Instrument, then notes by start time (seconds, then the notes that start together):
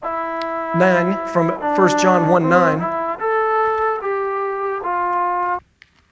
trombone
0.03 E4
1.60 D4
2.41 C4
2.78 E4
3.19 A4
4.01 G4
4.83 F4